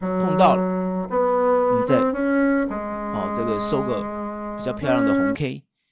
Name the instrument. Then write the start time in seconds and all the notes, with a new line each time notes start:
bassoon
0.01 F#3
1.09 B3
1.87 C4
2.13 C#4
2.69 G#3
4.80 C#4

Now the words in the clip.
碰到了，你，再哦，这个收个 比较漂亮的红 K，